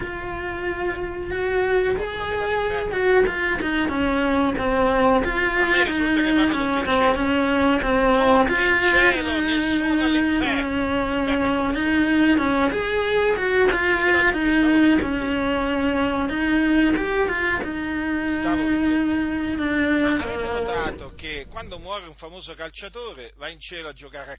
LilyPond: \new Staff \with { instrumentName = "cello" } { \time 4/4 \tempo 4 = 92 f'2 fis'4 gis'4~ | gis'8 fis'8 f'8 dis'8 cis'4 c'4 | f'4 dis'4 cis'8 c'8 cis'4 | c'4 f'4 dis'2 |
cis'2 dis'4 cis'8 gis'8~ | gis'8 fis'8 f'4 dis'4 cis'4~ | cis'4 dis'4 g'8 f'8 dis'4~ | dis'2 d'4 ais4 | }